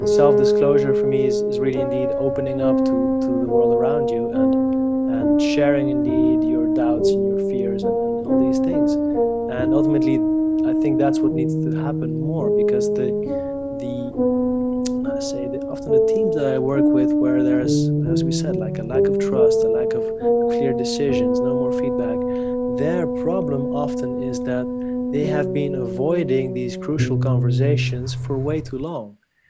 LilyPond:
\new Staff \with { instrumentName = "tuba" } { \time 4/4 \tempo 4 = 69 gis2 cis'4 c'4 | ais4 c'4 d'4 dis'4 | g4 ais8 c'8 d'8 ais8 dis'4~ | dis'4 dis4~ dis16 gis4 cis'8.~ |
cis'16 b4 cis'4 a4 d'8.~ | d'16 d8 e8 fis8 g8 a4 ais8.~ | ais16 b2.~ b8.~ | b4 fis2 b,4 | }